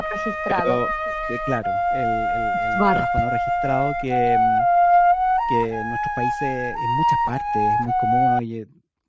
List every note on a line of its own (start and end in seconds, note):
0.00 1.61 D#5
1.62 4.05 F5
4.06 4.59 F#5
4.59 5.12 F5
5.12 5.38 F#5
5.38 5.65 A#5
5.71 6.74 G#5
6.74 7.29 A#5
7.30 7.85 G#5
7.86 8.39 F#5